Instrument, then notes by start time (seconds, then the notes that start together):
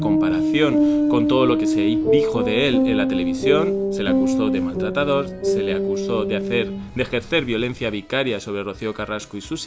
tuba
0.00 D#4
0.71 D4
1.35 D#4
2.04 A3
2.34 B3
2.72 C4
3.41 G3
4.05 C4
4.74 F#3
5.41 G3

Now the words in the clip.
comparación con todo lo que se dijo de él en la televisión, se le acusó de maltratador, se le acusó de hacer, de ejercer violencia vicaria sobre Rocío Carrasco y sus